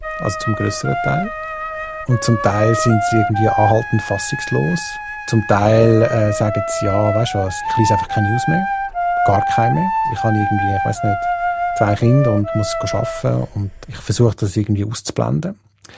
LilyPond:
\new Staff \with { instrumentName = "flute" } { \time 4/4 \tempo 4 = 145 dis''2 f''4 dis''4~ | dis''4 cis''4 dis''4 f''4 | g''4 gis''2.~ | gis''4. dis''2 e''8~ |
e''4. fis''8 gis''8 a''4 g''8~ | g''4. f''4 g''4 a''8~ | a''8 g''2 f''4.~ | f''4 d''4 e''2 | }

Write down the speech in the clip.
also zum größeren Teil. Und zum Teil sind sie irgendwie anhaltend fassungslos. Zum Teil äh, sagen sie, ja, weißt du was, ich lese einfach keine News mehr. Gar keine mehr. Ich habe irgendwie, ich weiß nicht, zwei Kinder und muss arbeiten und ich versuche das irgendwie auszublenden.